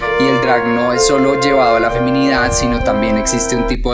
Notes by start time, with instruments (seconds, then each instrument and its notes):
0.00 tuba A#3, trombone F4, horn A#4, trumpet D5
0.44 trumpet C#5
0.93 tuba A3, horn C5, trumpet F5
1.87 tuba A#3, horn D5, trumpet G5
2.79 tuba C4, trombone E4, horn C5
3.28 horn A#4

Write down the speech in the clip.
Y el drag no es solo llevado a la feminidad, sino también existe un tipo